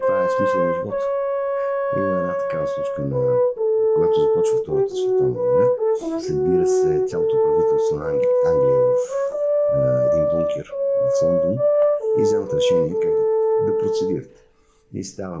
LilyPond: \new Staff \with { instrumentName = "horn" } { \time 4/4 \tempo 4 = 135 c''2 cis''2~ | cis''2. b'4 | a'2~ a'8 g'8 fis'4 | b'4 a'8 e'8 fis'2 |
a'2 b'2~ | b'8 cis''8 d''2. | cis''2 d''4 a'4 | b'4 a'2. | }